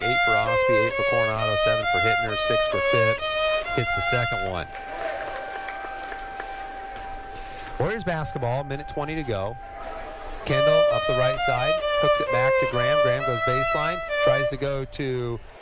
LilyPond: \new Staff \with { instrumentName = "violin" } { \time 4/4 \tempo 4 = 132 f''4 c''4 cis''4 dis''4 | f''4 dis''4 cis''4 dis''4 | f''2 g''2~ | g''1~ |
g''1~ | g''2. d''4 | dis''4 f''8 dis''8 d''4 c''4 | d''4 e''2 d''4 | }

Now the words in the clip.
Eight for Osby, eight for Coronado, seven for Hittner, six for Phipps. Hits the second one. Warriors basketball, minute 20 to go. Kendall up the right side, hooks it back to Graham. Graham goes baseline, tries to go to